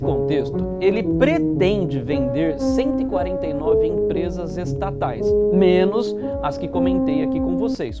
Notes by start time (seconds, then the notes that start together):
0.00 C#3
0.52 F#3
1.04 E3
1.29 D#3
1.54 C#3
2.10 C#4
2.58 C4
3.11 C#4
3.63 A3
3.88 G#3
4.12 F#3
4.63 C#3
5.19 G#3
6.21 C#4
6.73 C4